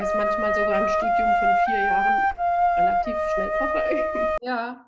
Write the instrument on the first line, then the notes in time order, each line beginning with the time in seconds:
flute
0.00 D#5
1.01 F5
1.65 G5
2.37 F5
3.03 D#5